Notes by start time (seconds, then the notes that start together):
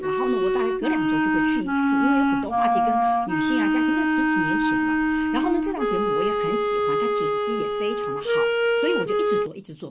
0.00 F#4
0.80 D#4
1.63 C#4
2.48 A#3
3.27 D#4
5.76 G#4
8.24 A#4
9.06 G#4